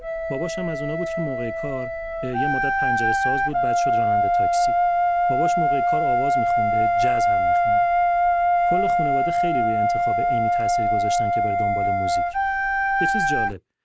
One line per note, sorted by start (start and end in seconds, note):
0.00 2.33 E5
2.33 3.50 G5
3.52 12.32 F5
12.32 13.50 G5